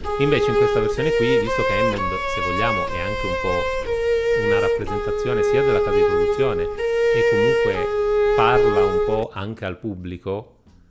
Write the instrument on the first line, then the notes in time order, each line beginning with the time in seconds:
viola
0.04 G#4
0.97 A#4
1.46 C5
1.97 C#5
2.88 C5
3.85 A#4
4.87 G#4
6.78 A#4
7.74 G#4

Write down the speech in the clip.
Invece in questa versione qui, visto che Hammond, se vogliamo, è anche un po' una rappresentazione sia della casa di produzione e comunque parla un po' anche al pubblico,